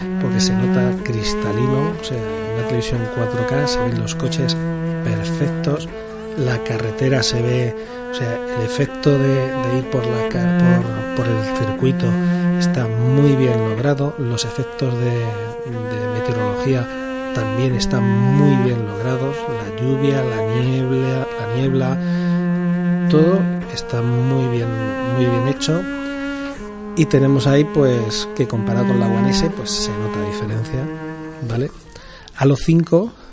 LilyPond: \new Staff \with { instrumentName = "cello" } { \time 4/4 \tempo 4 = 61 fis4 gis4 a4 b4 | e2 a2 | b4 c'4 a8 f8 c'4 | f4 a4 ais2 |
b4 c'4 g4 ais4 | a4 ais4 f2 | ais4 c'4 cis'4 gis4~ | gis4 g4 gis4 dis4 | }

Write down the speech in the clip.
Porque se nota cristalino, o sea, una televisión 4K se ven los coches perfectos, la carretera se ve, o sea, el efecto de, de ir por, la, por, por, el circuito está muy bien logrado, los efectos de, de meteorología también están muy bien logrados. La lluvia, la niebla, la niebla, todo está muy bien, muy bien hecho. Y tenemos ahí, pues, que comparado con la One S, pues se nota diferencia, ¿vale? A los 5,